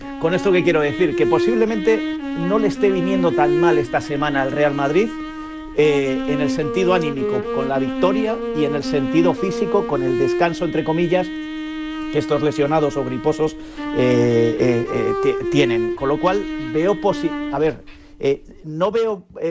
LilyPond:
\new Staff \with { instrumentName = "viola" } { \time 4/4 \tempo 4 = 109 cis'4. dis'8 f'4 dis'4 | cis'4 c'4 f'4 dis'4~ | dis'2~ dis'8 cis'8 c'4 | ais4 gis8 ais8 c'4 ais4 |
c'4 ais4 f'4 dis'4~ | dis'1~ | dis'4 d'4 dis'8 f'8 g'4 | f'4 dis'2 d'4 | }